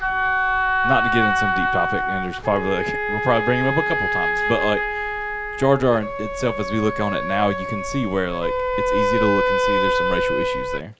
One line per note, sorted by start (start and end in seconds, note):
0.00 2.40 F#4
2.43 6.01 G#4
6.01 8.41 C#5
8.41 10.81 B4